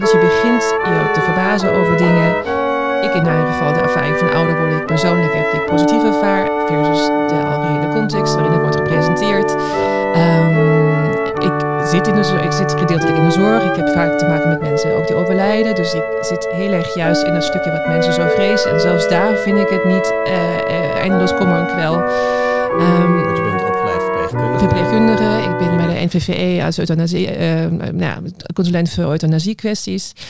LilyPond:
<<
  \new Staff \with { instrumentName = "trumpet" } { \time 4/4 \tempo 4 = 74 cis''4 d''4 e''4 fis''4 | d''2 e''4 fis''4~ | fis''2 d''2 | e''2 d''2 |
g''4 fis''4 e''2~ | e''4 fis''2 e''4~ | e''2 fis''4 d''4 | cis''2 b'2 | }
  \new Staff \with { instrumentName = "horn" } { \time 4/4 a'2 b'4 cis''4 | b'2 a'2~ | a'2 fis'2 | b'4 a'2. |
b'8 cis''8 d''4 cis''2~ | cis''4 d''2. | cis''2. b'4~ | b'4 ais'4 fis'2 | }
  \new Staff \with { instrumentName = "trombone" } { \time 4/4 e'4 fis'4 e'8 dis'8 cis'4 | fis'4 g'4 e'4 d'4~ | d'2 a4 d'4~ | d'4 cis'4 fis'2 |
g'4 a'2.~ | a'2 b'2 | e'2 cis'4 fis'4 | g'4 fis'8 e'8 d'2 | }
  \new Staff \with { instrumentName = "tuba" } { \time 4/4 a4 gis8 fis8 gis4 ais4 | b2 cis'4 d'4~ | d'4 d2 b8 a8 | g4 a4 d2 |
e'4 d'4 a2~ | a4 d'8 cis'8 b8 a8 gis4 | a2 ais4 b4 | e4 fis4 b,2 | }
>>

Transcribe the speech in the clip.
Dus je begint je te verbazen over dingen. ik in ieder geval de ervaring van ouder worden die ik persoonlijk heb, die ik positief ervaar, versus de algehele context waarin het wordt gepresenteerd. Ja. Ehm, ik, zit in de, ik zit gedeeltelijk in de zorg. Ik heb vaak te maken met mensen ook die overlijden. Dus ik zit heel erg juist in dat stukje wat mensen zo vrezen. En zelfs daar vind ik het niet eh, eindeloos kommer en kwel. Ehm, Want je bent opgeleid verpleegkundige. hè? verpleegkundige. Ik ben Je bij de NVVE als euthanasie, eh, nou, consulent voor euthanasie kwesties.